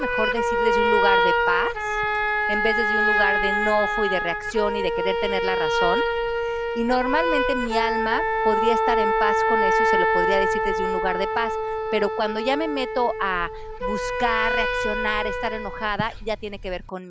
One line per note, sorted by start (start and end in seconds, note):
0.00 0.35 B4
0.35 1.74 A#4
1.74 4.53 G#4
4.54 6.98 A#4
6.99 7.69 B4
7.69 13.80 A4
13.80 15.89 B4